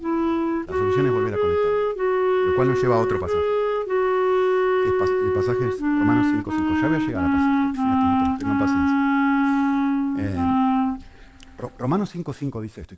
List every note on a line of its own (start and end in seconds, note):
0.00 0.65 E4
0.68 1.30 F#4
1.30 1.95 G#4
1.95 3.23 F#4
3.23 3.86 G#4
3.86 5.78 F#4
5.78 6.42 D4
6.45 7.10 D#4
7.12 7.73 C#4
7.73 8.38 C4
8.39 10.32 C#4
10.32 10.96 C4